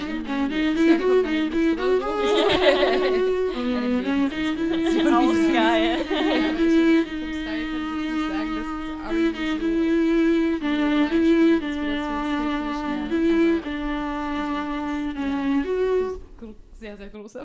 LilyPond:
\new Staff \with { instrumentName = "viola" } { \time 4/4 \tempo 4 = 119 dis'8 cis'8 dis'8 e'8 fis'8 dis'8 e'8 fis'8 | gis'4 fis'2 b4 | cis'8 dis'8 e'2. | dis'4 e'4 dis'2~ |
dis'2 e'8 dis'8 e'4~ | e'4 d'4 e'4 d'4~ | d'2 e'4 d'4~ | d'2 cis'4 fis'4 | }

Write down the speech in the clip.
Mhm. Gut. da kommen wir halt nicht dran rum. Eine Lebensinspiration. Auch geil. ja, aber ich würde vom Style kann ich jetzt nicht sagen, dass jetzt Ari mir so viel reinspielt, inspirationstechnisch. Ja. Aber Gott, einfach, ich, ja, sehr, sehr großer